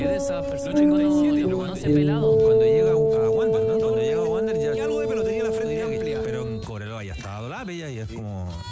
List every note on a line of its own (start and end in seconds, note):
0.00 0.71 C#4
0.71 1.42 D4
1.42 1.79 F#3
1.84 2.19 D3
2.19 6.64 A3